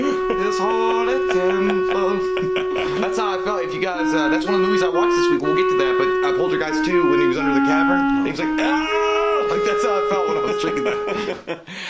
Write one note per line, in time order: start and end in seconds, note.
0.00 3.92 F#4
3.94 4.43 D#4
4.43 4.90 F#4
4.90 5.40 F4
5.40 6.63 F#4
6.66 6.89 D#4
6.89 7.35 F4
7.35 8.33 C#4
8.37 8.86 D#4
8.86 11.30 G#4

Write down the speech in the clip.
His holy temple. That's how I felt. If you guys, uh, that's one of the movies I watched this week. We'll get to that. But uh, Poltergeist 2, when he was under the cavern, he was like, ah! Like that's how I felt when I was drinking that.